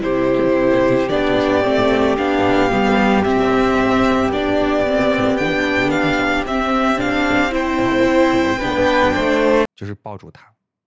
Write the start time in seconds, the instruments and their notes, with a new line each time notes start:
0.00 cello C3, viola E4, violin G4 C5
1.08 cello B3, viola D4, violin D5
1.62 cello A3, viola C4
2.17 cello B3, viola D4, violin F5
2.70 cello G3, viola B3
3.23 viola C4, cello C4, violin E5
4.29 cello B3, viola D4, violin D5
4.86 viola C4
5.37 viola D4, violin G5
5.90 violin F5
6.46 viola C4, cello C4, violin E5
6.96 viola D4, violin F5
7.50 viola E4, violin C5 G5
8.58 cello B3, viola D4, violin B4
9.13 cello A3, violin C5